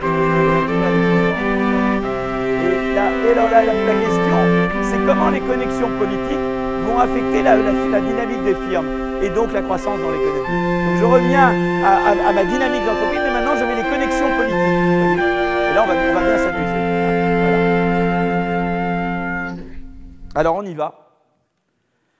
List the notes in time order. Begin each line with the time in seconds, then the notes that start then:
0.00 E3 C4 G4 C5
0.67 F3 A4 D5
1.35 G3 B3 G4
2.01 C3 C4 E5
2.71 C4
3.06 B3
3.34 A3 A4
3.71 G3
4.03 F3 D5
4.70 G3 B3 G4
5.38 C3 C4 E5
8.45 C4
9.78 G4 C5
10.43 F3 A5
10.49 F4
11.80 F4
12.13 E4
12.46 D4 D5
12.82 C4
13.14 A#3 G5
13.82 C4 E4 C5
14.48 F3 F4 A5
15.16 A#3 D5 G5
15.84 C4 E4 C5
16.18 F5
16.51 F3 C4 A4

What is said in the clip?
peux continuer indéfiniment. Hein. voilà. Et, là, et alors la, question, c'est comment les connexions politiques vont affecter la, dynamique des firmes et donc la croissance dans l'économie. Donc je reviens à, ma dynamique d'entreprise, mais maintenant je mets les connexions politiques. Voyez Et là, on va, on va bien s'amuser. Hein. voilà. Alors on y va.